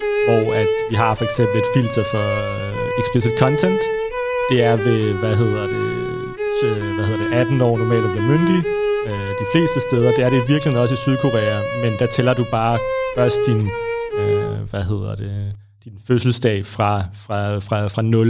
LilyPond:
\new Staff \with { instrumentName = "violin" } { \time 4/4 \tempo 4 = 132 gis'4 a'4 b'8 d''8 b'4 | cis''2 b'4 a'4~ | a'4 b'4 a'8 g'8 fis'4~ | fis'2 gis'4 e'4~ |
e'4 fis'4 e'4 gis'4 | b'2 a'8 b'8 cis''4~ | cis''1 | c''4 gis'4 ais'4 gis'4 | }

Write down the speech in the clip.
hvor at vi har for eksempel et filter for øh, explicit content. Det er ved, hvad hedder det, øh, hvad hedder det 18 år normalt at blive myndig, øh, de fleste steder. Det er det virkelig også i Sydkorea, men der tæller du bare først din, øh, hvad hedder det, din fødselsdag fra, fra, fra, fra 0.